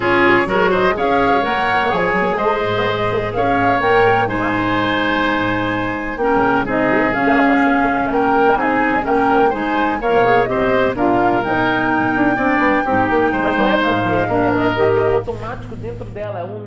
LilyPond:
<<
  \new Staff \with { instrumentName = "flute" } { \time 4/4 \tempo 4 = 126 cis''4. dis''8 f''4 fis''4 | gis''4 dis''2 f''4 | g''4 gis''2.~ | gis''4 g''4 dis''4 f''4~ |
f''4 g''4 gis''4 g''4 | gis''4 f''4 dis''4 f''4 | g''1~ | g''4 f''4. dis''4. | }
  \new Staff \with { instrumentName = "oboe" } { \time 4/4 gis'4 ais'8 c''8 cis''2~ | cis''4 c''2 cis''4~ | cis''4 c''2.~ | c''4 ais'4 gis'2~ |
gis'4 ais'4 gis'4 ais'4 | c''4 cis''4 c''4 ais'4~ | ais'2 d''4 g'4 | c''2 ais'2 | }
  \new Staff \with { instrumentName = "clarinet" } { \time 4/4 f'4 fis'4 gis'4 ais'4 | gis'1 | ais'4 dis'2.~ | dis'4 cis'4 dis'4 cis'4~ |
cis'2 dis'4 cis'4 | dis'4 ais'8 gis'8 g'4 f'4 | dis'2 d'4 dis'4~ | dis'2 d'4 g'4 | }
  \new Staff \with { instrumentName = "bassoon" } { \time 4/4 cis'4 fis4 cis'4 ais4 | f8 fis8 gis2 cis'4 | ais4 gis2.~ | gis4 ais4 c'4 cis'4~ |
cis'4 ais4 c'4 ais4 | gis4 ais4 c'4 d'4 | dis'4. d'8 c'8 b8 c'8 ais8 | gis8 g8 gis8 f8 ais4 dis4 | }
>>